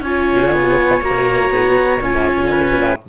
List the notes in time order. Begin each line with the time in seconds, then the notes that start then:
0.00 C#4 F4 C#5 G#5
0.52 B3
1.01 A#3 F#4 A#5
1.50 B3
2.00 C#4 F4 G#5
2.51 B4